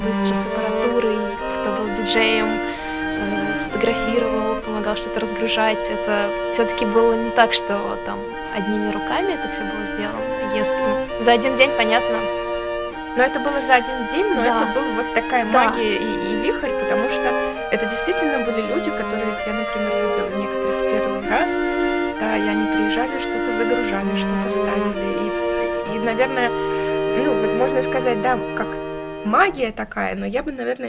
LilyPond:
<<
  \new Staff \with { instrumentName = "violin" } { \time 4/4 \tempo 4 = 65 d''4. dis''8 f''4 g''4 | f''8 dis''8 d''2.~ | d''4 g''2 a''4 | ais''2 g''2~ |
g''8 gis''8 ais''4 gis''4 g''4 | f''2 dis''4 f''4 | g''4 f''4 dis''4 d''4 | dis''1 | }
  \new Staff \with { instrumentName = "violin" } { \time 4/4 ais'1 | c''4 ais'2.~ | ais'2. c''4 | d''2 ais'2~ |
ais'2 c''8 d''8 dis''4~ | dis''4 d''4 c''4 ais'4~ | ais'2~ ais'8 c''8 ais'4~ | ais'1 | }
  \new Staff \with { instrumentName = "viola" } { \time 4/4 g'2 f'4 dis'8 d'8 | c'4 f'2.~ | f'4 dis'2. | f'2 dis'2~ |
dis'4 f'4 gis'4 ais'4 | c''4 ais'8 gis'8 g'4 f'4 | dis'4 f'4 g'4 f'4 | g'1 | }
  \new Staff \with { instrumentName = "cello" } { \time 4/4 g8 a8 ais8 c'8 d'4 dis'4 | a4 ais2.~ | ais4 dis'4 d'4 c'4 | ais2 dis'2~ |
dis'4 d'4 c'4 ais4 | gis4 ais4 c'4 d'4 | dis'4 d'4 g8 gis8 ais4 | dis1 | }
>>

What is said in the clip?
быстро с аппаратурой, кто был диджеем, фотографировал, помогал что-то разгружать. Это все-таки было не так, что там одними руками это все было сделано. Если, ну, за один день, понятно. Но это было за один день, но Да. это был вот такая Да. магия и, и вихрь, потому что это действительно были люди, которых я, например, видела некоторых в первый раз, да, и они приезжали, что-то выгружали, что-то ставили, и, и, наверное, ну, вот можно сказать, да, как магия такая, но я бы, наверное,